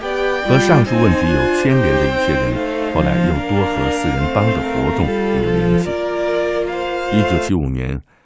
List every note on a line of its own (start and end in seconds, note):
0.00 0.42 B3
0.00 0.42 G4
0.00 0.86 D5
0.00 0.84 G5
0.45 0.85 G3
0.45 0.86 F4
0.85 1.26 C4
0.85 1.27 D#4
0.85 3.35 C5
0.85 1.68 G#5
1.26 1.68 D4
1.26 1.69 F4
1.69 2.09 D#4
1.69 2.11 G4
1.69 2.53 G5
2.09 2.51 C4
2.09 3.34 D#4
2.53 2.94 A3
2.53 5.85 F5
2.94 3.35 F3
3.34 4.18 A#3
3.34 4.17 D4
3.34 4.18 A#4
4.18 5.01 A3
4.18 5.04 C4
4.18 4.59 C5
4.62 5.04 A#4
5.01 5.42 G3
5.01 7.49 F4
5.01 5.84 A4
5.45 5.85 F3
5.84 7.10 A#3
5.84 6.67 A#4
5.84 6.67 D5
6.67 7.49 C5
6.67 7.49 F5
7.11 7.49 A3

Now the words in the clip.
和上述问题有牵连的一些人，后来又多和四人帮的活动有联系。一九七五年，